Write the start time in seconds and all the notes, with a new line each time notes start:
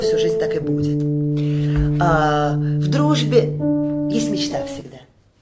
0.00 A3
0.60 D3
3.59 D4
4.50 C#4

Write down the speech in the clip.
всю жизнь так и будет. А, в дружбе есть мечта всегда.